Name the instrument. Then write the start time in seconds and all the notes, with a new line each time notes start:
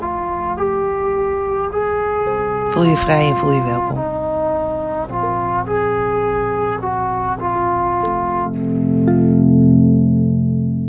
trombone
0.00 F4
0.57 G4
1.72 G#4
2.83 F4
3.95 D#4
5.09 F4
5.66 G#4
6.81 F#4
7.39 F4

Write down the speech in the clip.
Voel je vrij en voel je welkom.